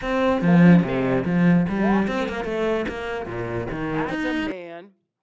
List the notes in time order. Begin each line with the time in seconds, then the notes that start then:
0.01 C4
0.41 F3
0.82 C3
1.25 F3
1.68 G3
2.07 C4
2.28 A#3
2.44 A3
2.88 A#3
3.26 A#2
3.70 D#3
4.09 D#4